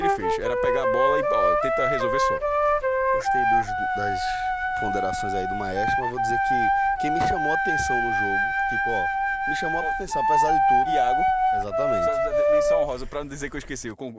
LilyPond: \new Staff \with { instrumentName = "flute" } { \time 4/4 \tempo 4 = 149 g'8 a'8 b'4 c''4 d''4 | e''4 c''4 d''4 c''4 | g''4 fis''2.~ | fis''2~ fis''16 g''8. a''16 g''8.~ |
g''4~ g''16 fis''4 g''4.~ g''16~ | g''1~ | g''4 a''4 g''4 fis''4~ | fis''4 e''4. d''4. | }